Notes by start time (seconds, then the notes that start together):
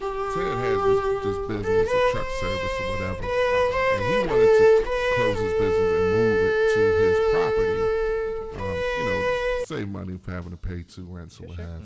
0.00 G4
1.63 A4
1.87 B4
2.13 C5
3.22 B4
3.73 C5
3.98 B4
4.30 A4
4.85 B4
5.34 A4
8.59 B4